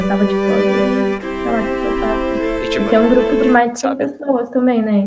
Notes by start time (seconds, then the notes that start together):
0.00 G3 G4 B4 D5
1.21 C4 E4 G4 C5
2.38 A3 A4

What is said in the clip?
Eu tava, tipo, alguém, sei lá, o que, que eu faço. E, tipo, Porque é um grupo de mais de 100 pessoas também, né?